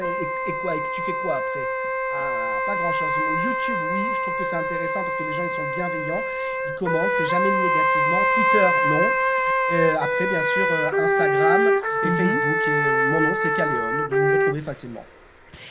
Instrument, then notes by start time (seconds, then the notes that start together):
trumpet
0.00 C5
6.85 B4
7.28 C5
10.00 B4
10.92 G4
11.83 A4
14.11 G4